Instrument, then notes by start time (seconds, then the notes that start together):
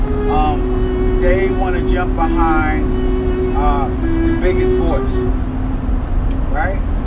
viola
0.00 G#4
0.42 F#4
2.18 E4
2.65 F#4
4.00 E4
4.41 F#4
4.88 G4
5.11 F#4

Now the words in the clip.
um, they want to jump behind uh, the biggest voice right?